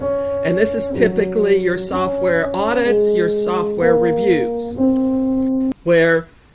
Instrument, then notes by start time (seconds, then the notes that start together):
tuba
0.00 C#4
0.95 F#3
1.90 C#4
2.84 G#3
3.80 A#3
4.77 C4